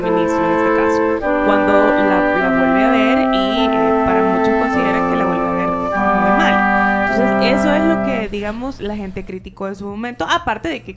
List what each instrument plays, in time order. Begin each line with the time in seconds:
0.00 bassoon A3, clarinet E4, oboe A4, flute C5
1.19 bassoon B3, clarinet D4, oboe G4, flute D5
2.37 clarinet C4, bassoon C4, flute E5
3.54 bassoon A3, oboe A4
4.71 bassoon F3, flute D5
5.90 bassoon G3, clarinet B3, oboe G4
7.06 bassoon C3, clarinet G3, flute E5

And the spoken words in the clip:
ministro en este caso. Cuando la, la vuelve a ver y eh, para muchos consideran que la vuelve a ver muy mal. Entonces, eso es lo que, digamos, la gente criticó en su momento, aparte de que